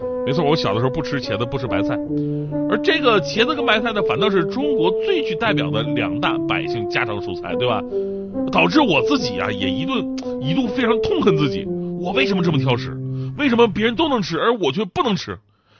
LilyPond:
\new Staff \with { instrumentName = "tuba" } { \time 4/4 \tempo 4 = 144 b2. cis'4 | d'4 d4 d'4. cis'8 | b8 ais8 b8 a8 g4 a4~ | a4 d4 d'4 e'4 |
f'2 b4 g4 | c'4 b8 a8 b4 c'4~ | c'8 b8 c'8 b8 a4 g4 | f4 g4 c2 | }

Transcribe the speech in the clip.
没错，我小的时候不吃茄子，不吃白菜。而这个茄子跟白菜呢，反倒是中国最具代表的两大百姓家常蔬菜，对吧？导致我自己啊，也一顿一度非常痛恨自己，我为什么这么挑食？为什么别人都能吃，而我却不能吃？